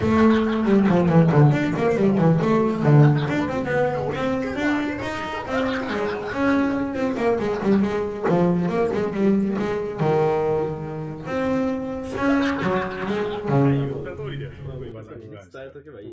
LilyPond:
\new Staff \with { instrumentName = "double bass" } { \time 4/4 \tempo 4 = 138 a4. g8 f8 e8 d8 d'8 | ais8 g8 e8 a4 d4 d'8 | c'8 b4 c'4 d'4 dis'8~ | dis'8 c'4 gis4 cis'4. |
c'8 ais8 gis8 g8 gis4 f4 | ais8 gis8 g4 gis4 dis4~ | dis2 c'2 | cis'4 fis4 gis4 cis4 | }